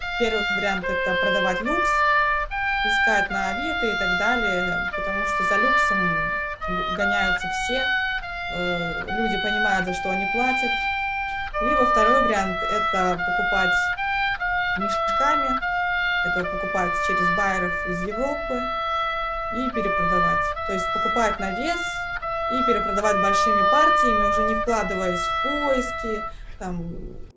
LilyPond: \new Staff \with { instrumentName = "oboe" } { \time 4/4 \tempo 4 = 73 f''4 c''4 d''4 g''4 | f''2 d''2 | dis''8 f''8 fis''4 f''4 fis''4 | g''2 d''4 e''4 |
f''4 g''8 f''8 e''4 f''4 | d''2 e''2 | d''4 e''4 f''4 e''4 | d''2 e''2 | }